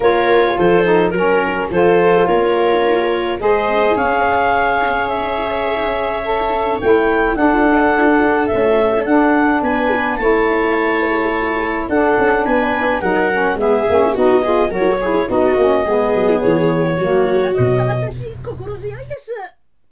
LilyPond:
<<
  \new Staff \with { instrumentName = "clarinet" } { \time 4/4 \tempo 4 = 106 cis''4 c''4 ais'4 c''4 | cis''2 dis''4 f''4~ | f''4 e''2. | g''4 fis''2 e''4 |
fis''4 gis''4 a''2~ | a''4 fis''4 gis''4 fis''4 | e''4 dis''4 cis''4 dis''4~ | dis''4 cis''2 dis''4 | }
  \new Staff \with { instrumentName = "viola" } { \time 4/4 ais'4 a'4 ais'4 a'4 | ais'2 c''4 cis''4~ | cis''1~ | cis''4 a'2.~ |
a'4 b'4 cis''2~ | cis''4 a'4 b'4 ais'4 | gis'4 fis'8 gis'8 ais'8 gis'8 fis'4 | gis'2 fis'2 | }
  \new Staff \with { instrumentName = "saxophone" } { \time 4/4 f'4. dis'8 cis'4 f'4~ | f'2 gis'2~ | gis'2. a'4 | e'4 d'2 a4 |
d'2 e'2~ | e'4 d'2 dis'8 cis'8 | b8 cis'8 dis'8 f'8 fis'8 e'8 dis'8 cis'8 | b2 ais4 fis4 | }
  \new Staff \with { instrumentName = "tuba" } { \time 4/4 ais4 f4 fis4 f4 | ais2 gis4 cis'4~ | cis'1 | a4 d'2 cis'4 |
d'4 b4 a2~ | a4 d'8 cis'8 b4 fis4 | gis8 ais8 b4 fis4 b8 ais8 | gis8 fis8 e4 fis4 b,4 | }
>>